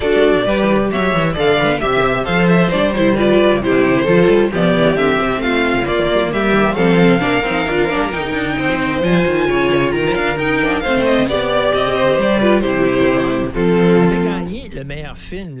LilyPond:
<<
  \new Staff \with { instrumentName = "violin" } { \time 4/4 \tempo 4 = 133 d''2 e''4 f''4 | e''4 f''8 e''8 d''8 c''8 d''4 | c''2 d''4 e''4 | f''4 d''4 e''4 f''4~ |
f''2 g''2 | gis''2 ais''8 f''8 g''4 | f''8 dis''8 d''4 dis''4 d''4 | c''2 a'2 | }
  \new Staff \with { instrumentName = "violin" } { \time 4/4 a'4 b'4 cis''4 d''4 | e''4 c''2 b'4 | g'4 a'4 g'2 | f'2 g'4 a'4 |
ais'2. c''4~ | c''4 cis''4 ais'2 | c''4 d''4. c''4 b'8 | g'2 f'2 | }
  \new Staff \with { instrumentName = "viola" } { \time 4/4 fis'4 g'2 a'8 b'8 | g'4 a'4 d'8 e'8 f'4 | e'4 f'4 b4 c'4~ | c'4 ais2 c'4 |
d'8 dis'8 f'8 d'8 dis'2 | f'2. dis'8 d'8 | c'4 g'2~ g'8 f'8 | e'2 c'2 | }
  \new Staff \with { instrumentName = "cello" } { \time 4/4 d'4 g4 fis8 e8 d4 | c4 f4 g2 | c4 f8 g8 f8 e8 d8 c8 | a4 ais4 g4 f4 |
ais8 c'8 d'8 ais8 dis'8 d'8 c'4 | f8 dis8 cis4 dis8 d'8 dis'4 | a4 b4 c'4 g4 | c2 f2 | }
>>